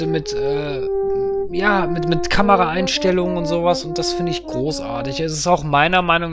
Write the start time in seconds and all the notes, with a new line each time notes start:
0.00 G4
0.22 G#4
0.65 G4
1.48 F4
2.31 A#3
2.70 C4
2.94 D4
3.19 D#4
3.38 D4
3.60 C4
3.79 F4
4.43 D#4
4.62 C#4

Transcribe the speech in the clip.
mit, äh, ja, mit, mit Kameraeinstellungen und sowas. Und das finde ich großartig. Es ist auch meiner Meinung